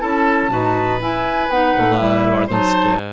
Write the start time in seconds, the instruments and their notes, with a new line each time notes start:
0.00 bassoon C#4, clarinet E4, oboe A4, flute A5
0.49 bassoon D#4, clarinet F#4, oboe B4
1.00 clarinet E4, bassoon E4, flute G#5
1.48 bassoon B3, clarinet D#4, flute F#5
1.77 bassoon A3
1.98 bassoon G3, clarinet E4, flute E5
2.47 bassoon F#3, clarinet D#4, oboe C5, flute A5